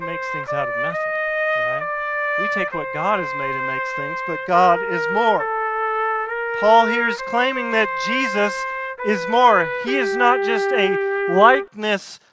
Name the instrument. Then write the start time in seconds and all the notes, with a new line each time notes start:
trumpet
0.00 C5
0.46 D5
0.91 D#5
1.80 D5
2.71 C5
4.53 A#4
5.38 A4
6.27 A#4
7.18 C5
8.98 B4
9.87 G4